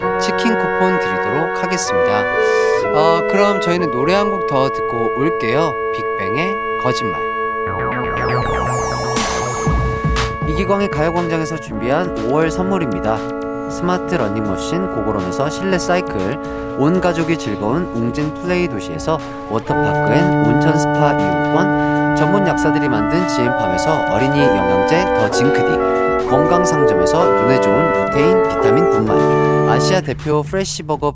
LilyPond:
<<
  \new Staff \with { instrumentName = "trumpet" } { \time 4/4 \tempo 4 = 64 cis''2 d''4 e''4 | cis''1~ | cis''1~ | cis''8 e''2.~ e''8~ |
e''1~ | e''4 fis''2.~ | fis''8 e''8 fis''4 g''4 fis''8 e''8 | d''4 e''2 d''4 | }
  \new Staff \with { instrumentName = "horn" } { \time 4/4 ais'2 b'2 | a'1~ | a'1~ | a'1~ |
a'1~ | a'1~ | a'2 b'4 fis'4~ | fis'4 b'4 a'8 g'8 fis'4 | }
  \new Staff \with { instrumentName = "trombone" } { \time 4/4 fis'2. e'4~ | e'1~ | e'1~ | e'8 cis'2.~ cis'8~ |
cis'1~ | cis'4 d'2.~ | d'2. cis'4 | d'2 cis'4 a4 | }
  \new Staff \with { instrumentName = "tuba" } { \time 4/4 fis2 b8 a8 gis4 | a1~ | a1~ | a1~ |
a1~ | a4 d2. | d'4 cis'4 b4 ais4 | b8 a8 g4 a4 d4 | }
>>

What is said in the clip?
치킨 쿠폰 드리도록 하겠습니다. 어, 그럼 저희는 노래 한곡더 듣고 올게요. 빅뱅의 거짓말. 이기광의 가요광장에서 준비한 5월 선물입니다. 스마트 러닝머신 고고런에서 실내 사이클, 온 가족이 즐거운 웅진 플레이 도시에서 워터파크 엔 온천 스파 이용권, 전문 약사들이 만든 지엠팜에서 어린이 영양제 더 징크디, 건강상점에서 눈에 좋은 루테인 비타민 분말, 아시아 대표 프레시버거